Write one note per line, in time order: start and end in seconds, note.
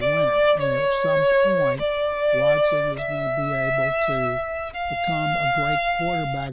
0.00 0.59 D5
0.59 1.76 C#5
1.79 2.96 D5
2.97 4.73 E5
4.73 6.49 F5